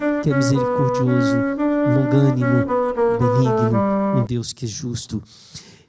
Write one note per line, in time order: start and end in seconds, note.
0.00 0.24 D4
0.29 0.53 C#4
0.53 1.05 B3
1.05 1.56 C#4
1.56 2.36 D4
2.40 2.66 C#4
2.67 2.93 B3
2.95 3.19 A#3
3.19 3.43 B3
3.43 3.70 A3
3.71 4.25 G3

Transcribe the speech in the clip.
que é misericordioso, longânimo, benigno, um Deus que é justo.